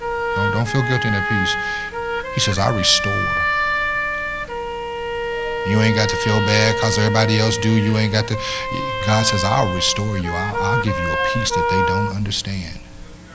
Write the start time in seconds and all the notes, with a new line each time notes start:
0.00 A#4
0.64 G#4
1.92 A#4
2.23 C5
2.55 D5
4.47 A#4
8.31 C5
10.23 G#4
10.53 A#4
10.86 C5
11.49 A#4